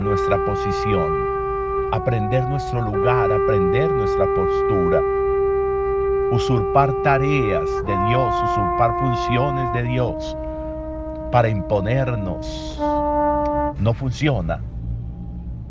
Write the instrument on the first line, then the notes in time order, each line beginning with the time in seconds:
trombone
0.00 G4
1.94 F#4
2.92 G4
7.86 F4
9.82 D#4
12.77 D4